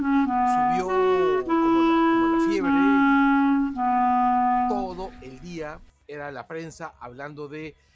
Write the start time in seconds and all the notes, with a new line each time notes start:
0.00 C#4
0.25 B3
0.85 F#4
1.46 E4
2.58 C#4
3.72 B3